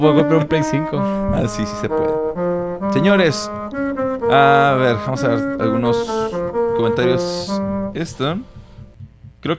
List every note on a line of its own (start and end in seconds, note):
0.00 0.47 D4
0.48 0.94 D#4
0.94 1.41 G3
1.41 1.87 G#3
1.87 2.34 D#3
2.34 2.79 F3
2.79 3.26 G3
3.27 3.71 G#3
3.71 3.94 C#4
3.95 4.18 C4
4.20 4.66 A#3
4.67 5.13 G#3
5.13 5.58 C#4
5.58 5.81 C4
5.82 6.05 A#3
6.06 6.29 A3
6.31 6.52 F3
6.52 6.98 A#3
7.00 7.46 F3
7.46 7.92 G3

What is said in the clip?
poder comprar un Play 5. Así sí se puede. Señores, a ver, vamos a ver algunos comentarios. Esto. Creo